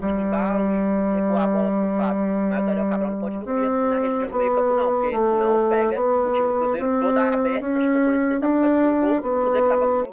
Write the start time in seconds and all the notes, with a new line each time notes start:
0.00 G3
3.44 C4
4.31 B3
5.11 A3
5.95 B3
6.78 C4
7.60 C#4
8.40 D4
9.22 B3